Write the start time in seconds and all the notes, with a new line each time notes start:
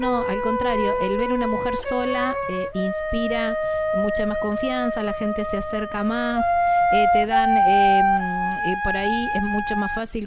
0.00 B4
1.84 C#5
2.71 D#5
6.34 F5
7.30 G5
8.18 G#5